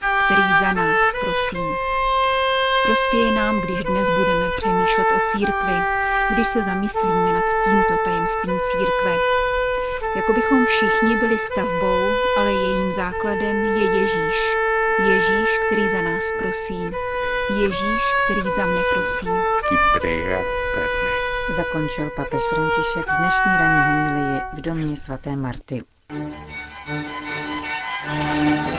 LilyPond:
\new Staff \with { instrumentName = "oboe" } { \time 4/4 \tempo 4 = 78 g'4 a'8 b'8 c''2~ | c''4 b'4 a'4 g'4~ | g'4 a'2 b'4~ | b'4 a'2 b'4~ |
b'4 a'2.~ | a'2 b'4 cis''4 | b'4 a'8 d''8 b'2~ | b'4 ais'4 fis'2 | }